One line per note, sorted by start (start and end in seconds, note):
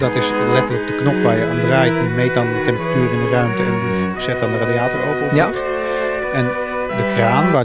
0.00 1.03 G#3
0.00 0.68 B3
0.00 0.71 D#4
0.00 0.69 G#4
0.68 1.37 D#4
0.68 1.73 G#4
0.68 2.76 B4
1.03 1.35 F#3
1.35 2.39 E3
1.35 2.05 E4
1.73 2.08 A#4
2.05 2.74 F#4
2.05 3.42 B4
2.42 2.77 D#3
2.76 3.12 E3
2.76 3.45 G#4
2.76 4.15 C#5
3.14 3.47 C#3
3.42 3.79 F#3
3.42 6.90 F#4
3.42 4.11 A#4
3.79 4.13 F#2
4.15 5.52 B2
4.15 5.52 B4
4.15 5.53 D#5
5.52 6.21 A3
5.52 6.21 C5
5.52 6.88 D5
6.21 6.89 B3
6.21 7.55 B4
6.88 7.55 G3
6.88 7.55 G4
6.88 7.55 E5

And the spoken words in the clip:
dat is letterlijk de knop waar je aan draait. Die meet dan de temperatuur in de ruimte en die zet dan de radiator open of Ja. dicht. En de kraan waar